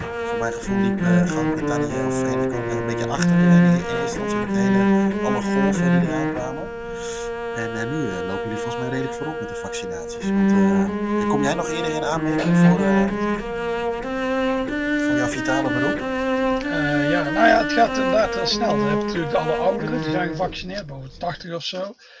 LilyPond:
\new Staff \with { instrumentName = "cello" } { \time 4/4 \tempo 4 = 94 ais4 g8 f8 dis8 d8 c4 | ais,4 f4 ais8 gis8 g4 | gis8 g8 f8 dis8 ais2~ | ais1 |
g4 gis4 ais4 dis8 f8 | g8 gis8 ais4 c'4 d'4 | dis'8 d'8 c'4 d'4 dis'8 d'8 | c'8 ais8 gis4 ais4 dis4 | }